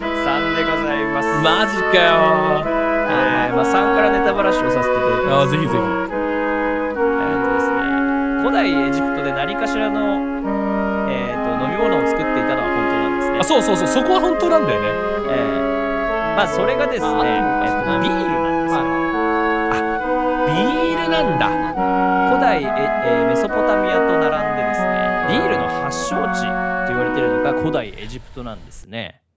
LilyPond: <<
  \new Staff \with { instrumentName = "flute" } { \time 4/4 \tempo 4 = 69 e''4 cis''4 dis''4 e''8 gis''8 | fis''4 dis''4 cis''4 b'4 | ais'4 gis'2. | dis''2. cis''8 dis''8~ |
dis''4. e''2 fis''8~ | fis''8 gis''4. fis''2 | gis''4 fis''4 e''4 dis''4~ | dis''4 cis''2 b'4 | }
  \new Staff \with { instrumentName = "oboe" } { \time 4/4 b'4 a'2 b'4 | cis''4 b'4. ais'8 gis'4 | fis'2 f'2 | ais'4 gis'2.~ |
gis'8 c''4 cis''2 b'8~ | b'4. cis''4. b'4~ | b'4 ais'4 gis'4 fis'4 | gis'2 fis'2 | }
  \new Staff \with { instrumentName = "clarinet" } { \time 4/4 e'2 fis'4 e'8 dis'8 | cis'4 dis'8 fis'4 e'8 dis'4 | cis'1~ | cis'4 c'8 cis'8 dis'8 f'4 dis'8~ |
dis'8 gis'2 a'4 dis'8~ | dis'8 e'2~ e'8 dis'4 | e'8 dis'8 cis'4 b8 cis'8 dis'8 cis'8 | b2 ais4 dis'4 | }
  \new Staff \with { instrumentName = "bassoon" } { \time 4/4 gis4 a4 gis8 fis8 gis4 | ais4 b4 fis4 gis4 | ais8 b8 cis'2. | g4 gis8 ais8 c'8 cis'4 c'8~ |
c'8 gis4 cis'4 a8 b8 a8 | gis8 fis8 e4 a4 b4 | e4 fis4 gis8 ais8 b8 ais8 | gis8 fis8 e4 fis4 b,4 | }
>>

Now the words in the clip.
3でございます。マジかよ。えーまあ、3からネタバラシをさせていただきますとあぜひぜひ。えーっとですね、古代エジプトで何かしらの、えーっと飲み物を作っていたのは本当なんですね。あ、。そうそうそう、そこは本当なんだよね。えまあそれがですね、えーっとビールなんですよ。はいはビールなんだ。そう。なんだ。古代え、えーメソポタミアと並んでですねビールの発祥地と言われているのが古代エジプトなんですね。